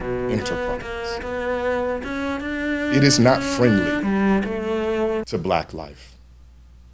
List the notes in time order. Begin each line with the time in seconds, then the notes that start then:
0.00 B2
0.40 B3
0.81 A#3
1.22 B3
2.03 C#4
2.40 D4
3.23 C#4
3.63 D4
4.02 G3
4.44 A3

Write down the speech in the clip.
enterprise. It is not friendly to black life.